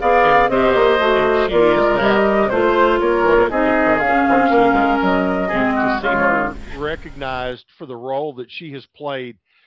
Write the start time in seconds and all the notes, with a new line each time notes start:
0.00 B3 G#4 D5 F5
0.48 C4 G4 C5 D#5
0.75 A#3
0.98 A3 F#4
1.49 A#3 F4 A#4 D5
1.75 G#3
1.99 G3 G4 D#5
2.49 A3 F4 C5
2.99 A#3 A#4 C#5
3.50 C4 D#4 G#4 D#5
3.99 C#4 F5
4.29 C4
4.50 A#3 A#4
4.72 G#3
5.02 F#3 D#5
5.48 G#3 C4 G#4
5.76 F#4
5.98 C#3 G#3 F4 C#5